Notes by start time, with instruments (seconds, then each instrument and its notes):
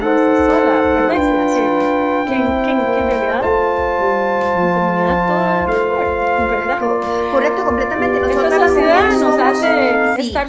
0.00 tuba D#4, trombone A4, horn C5, trumpet F#5
1.12 tuba D4, trombone F4, horn B4, trumpet G5
2.25 tuba C4, trombone E4, horn C5
2.83 tuba A#3
3.39 tuba A3, trombone F4, trumpet A5
3.98 tuba G3
4.54 tuba F3
5.65 tuba A3, trumpet F5
6.78 tuba A#3, horn A#4, trumpet D5
7.95 tuba B3, horn G4
8.51 trombone G4
9.05 tuba C4, trombone D#4, trumpet D#5
9.62 horn A4, trumpet F5